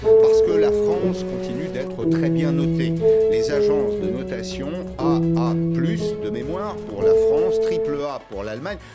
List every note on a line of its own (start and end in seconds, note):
0.03 0.47 A3
0.47 0.97 G#3
1.00 2.00 F#3
2.01 3.00 E3
3.00 3.50 A3
3.50 3.99 G#3
3.99 4.99 F#3
5.00 5.98 E3
5.98 6.98 G#3
7.00 8.00 A3